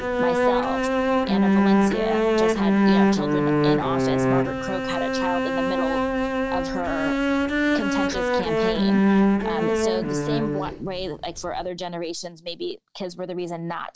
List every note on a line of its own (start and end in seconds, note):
0.00 0.63 B3
0.63 1.27 C4
1.27 1.91 G3
1.92 2.55 A3
2.55 3.16 G3
3.16 3.80 D3
3.82 4.45 C3
4.45 6.84 C4
6.85 7.49 C#4
7.49 7.80 D4
7.80 8.12 C#4
8.12 8.43 B3
8.43 8.75 A3
8.76 9.40 G3
9.41 10.02 A3
10.02 10.66 D3